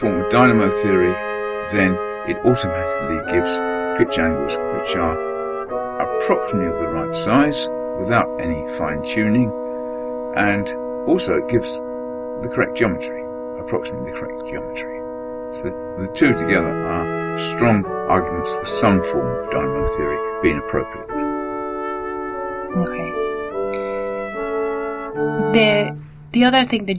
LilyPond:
<<
  \new Staff \with { instrumentName = "trumpet" } { \time 4/4 \tempo 4 = 74 dis''2. e''4 | fis''4 e''2 dis''4 | e''4 fis''2.~ | fis''1~ |
fis''1 | e''2 d''2 | cis''2 a'2 | d''4 e''2 fis''4 | }
  \new Staff \with { instrumentName = "horn" } { \time 4/4 c''2. cis''4 | dis''4 cis''2 b'4~ | b'1~ | b'1~ |
b'1~ | b'2 a'4 b'4 | a'2 fis'2~ | fis'4 b'4 a'2 | }
  \new Staff \with { instrumentName = "trombone" } { \time 4/4 gis'1 | a'4 gis'4 g'4 fis'4 | e'4 dis'2.~ | dis'1~ |
dis'1 | gis'2 fis'4 e'4~ | e'2 d'2~ | d'2 cis'4 a4 | }
  \new Staff \with { instrumentName = "tuba" } { \time 4/4 gis2. cis'4 | c'4 cis'8 b8 ais4 b8 a8 | gis8 e8 b2.~ | b1~ |
b1 | e2 fis4 gis4 | a2 d'4. cis'8 | b8 a8 g4 a4 d4 | }
>>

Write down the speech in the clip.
form of dynamo theory, then it automatically gives pitch angles which are approximately of the right size without any fine tuning, and also it gives the correct geometry, approximately the correct geometry. So the two together are strong arguments for some form of dynamo theory being appropriate. Okay. The the other thing that